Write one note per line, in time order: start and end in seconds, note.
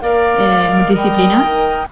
0.00 0.48 A#3
0.00 1.87 A#4
0.00 0.93 D5
0.00 0.94 F5
0.48 0.94 G#3
0.93 1.41 G3
0.93 1.87 D#5
0.93 1.87 G5
1.41 1.87 D#3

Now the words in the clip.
eh, multidisciplinar